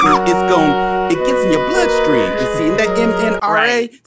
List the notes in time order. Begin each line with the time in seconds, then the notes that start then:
0.00 F#3 F#4 A#4 F#5
1.13 B3 B4 D#5
1.72 A#3
2.28 G#3 G#4
2.84 F#3 A#4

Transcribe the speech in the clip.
See it's going it gets in your bloodstream. And see and that mnra Right.